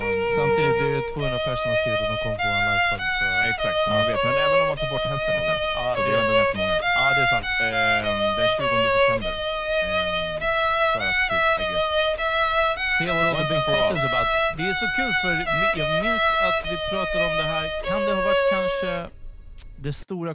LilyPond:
\new Staff \with { instrumentName = "violin" } { \time 4/4 \tempo 4 = 101 ais'2 dis''2 | f''4 fis''4 dis''4 cis''4 | dis''2 cis''4 dis''8 f''8~ | f''8 fis''8 f''8 dis''4 cis''4 dis''8~ |
dis''4. e''4 fis''8 e''8 dis''8~ | dis''8 e''4 fis''8 e''8 dis''4 e''8~ | e''8 fis''4. e''8 dis''8 e''4 | dis''2 cis''2 | }